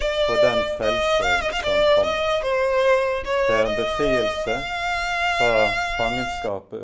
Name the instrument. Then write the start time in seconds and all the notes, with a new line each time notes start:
violin
0.00 D5
0.82 D#5
1.21 F5
1.41 D#5
1.51 F5
1.63 D5
2.03 D#5
2.42 C5
3.24 C#5
3.65 D#5
4.46 F5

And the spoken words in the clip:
på den frelse som kommer. Det er en befrielse fra fangenskapet